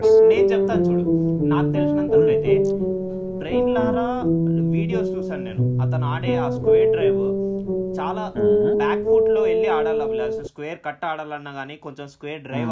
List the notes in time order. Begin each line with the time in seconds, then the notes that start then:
0.01 A3
0.36 G3
0.72 F3
1.04 E3
1.39 D3
1.73 D4
2.09 A3
2.45 G3
2.78 F#3
3.51 B3
4.21 E3
4.90 F#3
5.57 B2
6.25 B3
6.64 A3
6.99 G3
7.66 F#3
8.36 G#3
9.04 A3